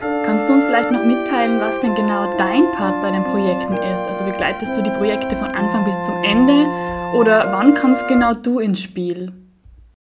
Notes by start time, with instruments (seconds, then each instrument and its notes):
0.00 tuba D4, trombone A4, horn D5, trumpet F5
0.91 tuba E4, trombone G4, trumpet G5
1.37 horn C5
1.82 tuba F4, trombone F4, trumpet A5
2.32 tuba E4
2.77 tuba D4, horn D5
3.23 tuba C4
3.70 tuba A#3, trumpet G5
4.64 tuba C4, trombone E4, horn C5
5.55 tuba F3, trombone F4, trumpet A5
7.39 tuba A#3, horn D5, trumpet F5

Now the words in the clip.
Kannst du uns vielleicht noch mitteilen, was denn genau dein Part bei den Projekten ist? Also begleitest du die Projekte von Anfang bis zum Ende oder wann kommst genau du ins Spiel?